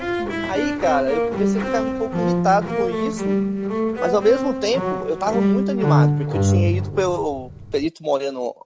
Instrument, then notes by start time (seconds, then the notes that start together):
double bass
0.00 F4
0.29 E4
0.54 D4
0.82 C4
1.06 A#3
1.34 G3
1.62 C4
2.13 F3
2.68 A#3
2.91 A3
3.17 G3
3.69 A3
3.95 B3
4.20 C4
4.74 F#3
5.31 G3
5.82 D3
6.32 G2